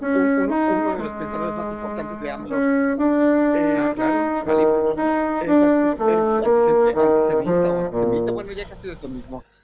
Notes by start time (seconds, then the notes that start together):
0.00 C#4
0.49 D#4
0.97 G#3
2.49 C#4
2.97 D4
3.96 D#4
4.44 D#3
4.96 D#4
5.46 D4
5.98 A3
6.43 A#3
6.93 D#3
7.45 F3
7.90 A#2